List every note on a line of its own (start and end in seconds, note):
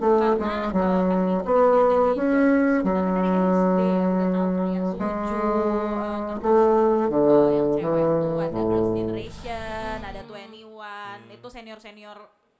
0.00 0.35 A3
0.39 0.72 G#3
0.72 1.43 F#3
1.45 2.15 B3
2.15 2.83 C#4
2.83 4.95 F#3
4.99 6.40 G#3
6.42 7.09 A3
7.09 7.80 D3
7.80 8.50 E3
8.50 9.21 A2